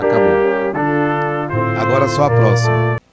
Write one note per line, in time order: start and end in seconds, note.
0.00 0.73 G3
0.00 0.74 A#3
0.00 0.37 D4
0.00 0.73 G4
0.38 0.75 C#4
0.73 1.48 D3
0.73 1.51 D4
0.73 2.98 F4
0.73 1.48 A4
1.49 2.26 A2
1.49 2.26 C4
1.49 2.24 C5
2.26 2.98 A#2
2.26 2.61 A#3
2.26 2.98 D5
2.61 2.98 A3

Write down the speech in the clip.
acabou. Agora só a próxima.